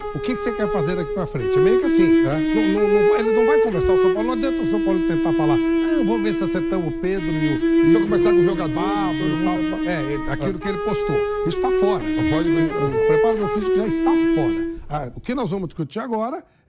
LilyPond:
\new Staff \with { instrumentName = "viola" } { \time 4/4 \tempo 4 = 130 gis'2. fis'4 | e'4 dis'4 gis'4 a'4 | fis'4 e'2.~ | e'2.~ e'8 dis'8~ |
dis'8 e'4 f'4 dis'4.~ | dis'2. gis'4~ | gis'4 fis'4 dis'4 e'8 gis'8 | a'4 gis'8 fis'8 e'2 | }